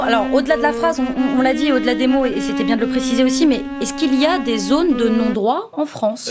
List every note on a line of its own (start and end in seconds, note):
0.00 0.47 C4
0.48 0.95 A#3
0.96 1.16 C4
1.16 1.38 C#4
1.38 2.07 D#4
2.07 2.19 C#4
2.21 2.32 C4
2.32 2.78 C#4
2.78 3.47 C4
3.48 4.88 C#4
4.90 5.35 B3